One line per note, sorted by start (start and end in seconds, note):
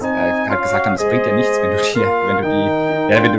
0.00 0.48 C4
0.00 0.48 D#4
0.00 0.48 D#5
0.00 0.50 G#5
0.48 0.97 C#4
0.48 0.71 F4
0.48 0.96 C#5
0.48 0.97 F5
0.71 0.95 F#4
0.96 1.93 G#3
0.96 1.95 G#4
0.96 1.93 C5
0.96 1.94 D#5
1.93 2.42 A#3
1.93 2.43 F4
1.93 3.38 A#4
1.93 2.42 F5
2.42 2.89 D#3
2.42 3.14 D#4
2.42 3.38 G5
2.89 3.13 D#4
3.14 3.38 D4
3.14 3.38 F4